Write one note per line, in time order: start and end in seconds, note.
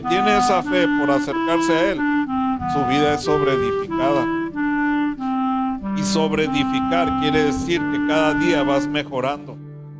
0.03 0.63 B3
0.63 1.28 D4
1.29 1.93 E4
1.94 2.26 D4
2.26 2.58 C4
2.58 3.22 B3
3.23 3.86 G4
3.86 4.51 E4
4.51 5.16 D4
5.16 5.79 C4
5.79 6.43 G3
6.43 7.72 C4
7.72 9.01 D4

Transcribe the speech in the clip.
tiene esa fe por acercarse a Él, su vida es sobreedificada. Y sobreedificar quiere decir que cada día vas mejorando